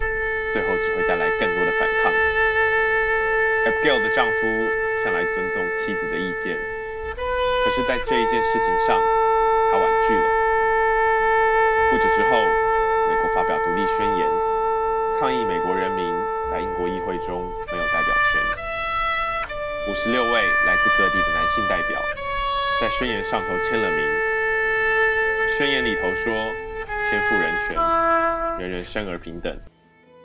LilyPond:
\new Staff \with { instrumentName = "oboe" } { \time 4/4 \tempo 4 = 67 a'1~ | a'1 | b'4 a'2.~ | a'1~ |
a'2.~ a'8. d''16~ | d''8. e''4 d''2~ d''16~ | d''8. cis''4 a'2~ a'16~ | a'2 gis'4 e'4 | }